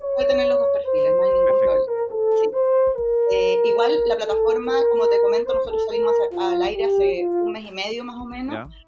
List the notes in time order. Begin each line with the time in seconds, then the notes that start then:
0.00 C#5
0.84 C5
1.88 A#4
2.10 A4
2.53 C5
2.95 A#4
4.23 A4
4.62 A#4
5.45 C5
5.69 A4
5.89 A#4
6.31 F4
6.74 G4
7.16 F4